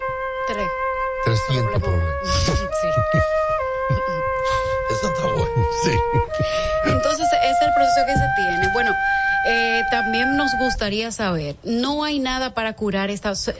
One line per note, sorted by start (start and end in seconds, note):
0.00 1.78 C5
1.80 2.69 C#5
2.69 3.58 D#5
3.58 5.36 C5
5.36 6.26 A#4
6.28 7.17 D#5
7.18 8.06 F5
8.06 10.75 G5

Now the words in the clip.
Tres. 300 problemas. sí. Eso está bueno. Sí. Entonces, ese es el proceso que se tiene. Bueno, eh, también nos gustaría saber, no hay nada para curar esta,